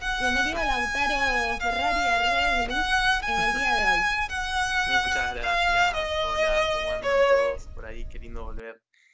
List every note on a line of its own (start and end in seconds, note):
0.00 0.54 F#5
0.56 1.59 G#5
1.59 2.67 F5
2.69 3.22 F#5
3.22 4.28 G#5
4.28 5.36 F#5
5.43 5.93 F5
5.93 7.01 D#5
7.02 7.57 C#5